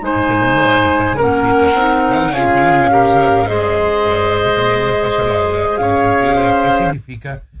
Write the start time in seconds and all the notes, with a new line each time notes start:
0.00 G#3 D#4 C5 G#5
1.16 A#3 C#4 A#4 F#5
1.73 C4 D#4
2.30 C#4 F4 G#4 F5
2.89 G4 A#4
3.46 G#3 G#4 C5 D#5
5.77 C#4 C#5 F5
6.35 C5